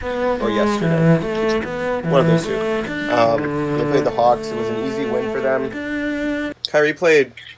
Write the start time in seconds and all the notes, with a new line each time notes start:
0.01 B3
0.40 G#3
0.81 E3
1.21 A3
1.63 B3
2.03 E3
2.43 A3
2.87 D4
3.25 D3
4.07 A3
5.72 D4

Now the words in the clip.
or yesterday. One of those two. Um, they played the Hawks. It was an easy win for them. Kyrie played